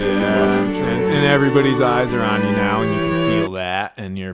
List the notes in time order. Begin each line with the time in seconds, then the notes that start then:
0.00 G3 B3 D4 G4
0.67 F#3 A3 A4
1.06 E4
1.38 D3 D4 F#4
2.07 G3 G4 B4
2.79 E3 E4 C#5